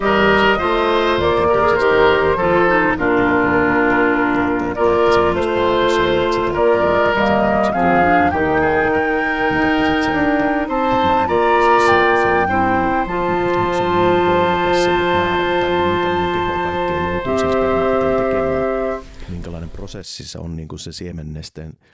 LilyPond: <<
  \new Staff \with { instrumentName = "flute" } { \time 4/4 \tempo 4 = 101 dis''2 d''4 c''4~ | c''4 ais'2. | d''4 c''2 d''4 | dis''4 f''4 g''2~ |
g''2 a''4 ais''4 | g''2 a''2~ | a''1~ | a''4 e''2. | }
  \new Staff \with { instrumentName = "oboe" } { \time 4/4 ais'4 c''4. ais'4. | a'4 f'2. | ais'4 c''2 ais'4~ | ais'4 gis'4 g'8 gis'8 ais'4~ |
ais'2 c''4 d''4~ | d''4 c''2.~ | c''1~ | c''1 | }
  \new Staff \with { instrumentName = "clarinet" } { \time 4/4 g'4 f'4. g'16 gis'16 g'4 | f'8 dis'8 d'2. | f'1 | ais4 c'8 d'8 dis'2~ |
dis'2. f'4~ | f'4 e'4 f'2~ | f'1~ | f'4 g'2. | }
  \new Staff \with { instrumentName = "bassoon" } { \time 4/4 g4 a4 ais4 dis4 | f4 ais,2. | ais4 a2 ais8 gis8 | g4 f4 dis2 |
dis'4 d'4 c'4 ais4~ | ais4 c'4 f2~ | f1~ | f4 c'2. | }
>>